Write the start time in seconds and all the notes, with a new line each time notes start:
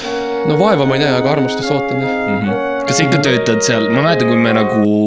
0.00 A#3 C#4 A#4 F#5
0.80 C4 D#4 G#4
1.62 C#4 F5
2.01 C4 D#4
2.42 A#3 C#4 C#5 F#5
2.85 G#3 F5
3.24 F#3 A#4 D#5
4.05 G#3 G#4 C5
4.46 F#4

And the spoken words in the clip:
no vaeva ma ei näe, aga armastust ootan jah. mm. -hmm. Kas sa ikka Mhm. mm -hmm. töötad seal, ma mäletan, kui me nagu,